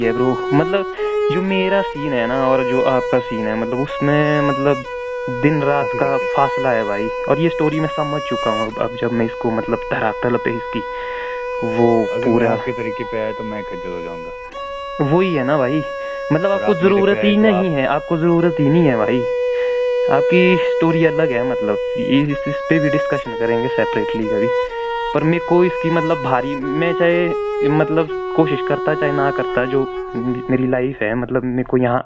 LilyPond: \new Staff \with { instrumentName = "violin" } { \time 4/4 \tempo 4 = 62 fis'4 gis'8 ais'8 b'2 | cis''4 b'2. | cis''4 b'2.~ | b'2. cis''4~ |
cis''2. b'4~ | b'2. cis''4 | ais'4 b'8 ais'8 b'4. fis'8 | gis'4 fis'2. | }